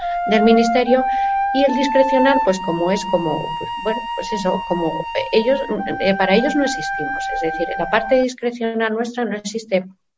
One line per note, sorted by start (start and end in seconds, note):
0.00 0.82 F5
0.84 1.66 G5
1.66 2.47 A5
2.47 5.76 A#5
5.77 8.23 G5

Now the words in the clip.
del ministerio y el discrecional, pues como es como, pues, bueno, pues eso, como ellos, eh, para ellos no existimos. Es decir, la parte discrecional nuestra no existe